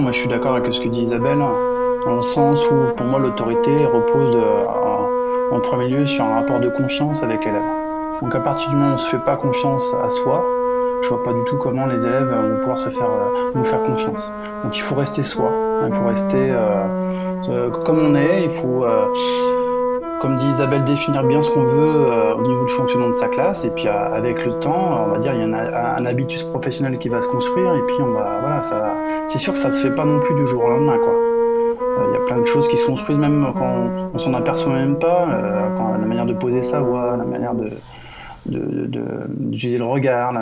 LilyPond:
\new Staff \with { instrumentName = "bassoon" } { \time 4/4 \tempo 4 = 51 b,4 b4 ais8 gis8 ais4 | b4 cis'4 dis'4 e'4 | b2 c'4 b8 a8 | gis4 a8 g8 fis4 e4 |
b4 e'4 ais4 b4 | e2. b4 | e'8 dis'8 cis'8 b8 ais4 b8 ais8 | gis8 fis8 e4 fis4 b,4 | }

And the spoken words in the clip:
Moi, je suis d'accord avec ce que dit Isabelle, dans le sens où, pour moi, l'autorité repose en premier lieu sur un rapport de confiance avec l'élève. Donc, à partir du moment où on ne se fait pas confiance à soi, je vois pas du tout comment les élèves vont pouvoir euh, nous faire confiance. Donc il faut rester soi, hein, il faut rester euh, euh, comme on est, il faut, comme dit Isabelle, définir bien ce qu'on veut au niveau du fonctionnement de sa classe, et puis avec le temps, on va dire, il y a un, un, habitus professionnel qui va se construire, et puis on va, voilà, ça va. C'est sûr que ça ne se fait pas non plus du jour au lendemain, quoi. Il y a plein de choses qui se construisent même quand on, on s'en aperçoit même pas, la manière de poser sa voix, la manière de, d'utiliser le regard.